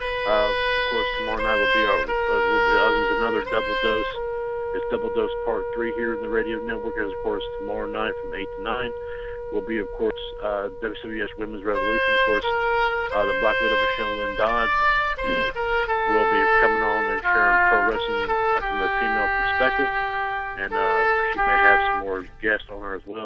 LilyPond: \new Staff \with { instrumentName = "oboe" } { \time 4/4 \tempo 4 = 87 b'2 c''4 ais'4~ | ais'4 c''4 ais'2~ | ais'1~ | ais'1~ |
ais'4 c''4 ais'4 c''4~ | c''4 d''4 c''8 ais'8 a'4~ | a'4 f'4 ais'8 a'8 g'4~ | g'2 a'4 g'4 | }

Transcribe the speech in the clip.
Uh, of course, tomorrow night will be our uh, will be us is another double dose. It's double dose part three here in the radio network. As of course, tomorrow night from eight to nine will be, of course, uh, WWS Women's Revolution. Of course, uh, the Black Widow Michelle Lynn Dodds will be coming on and sharing pro wrestling uh, from a female perspective and uh, she may have some more guests on her as well.